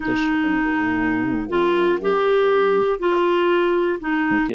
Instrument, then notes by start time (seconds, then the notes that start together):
clarinet
0.00 D#4
1.49 F4
2.01 G4
2.99 F4
4.00 D#4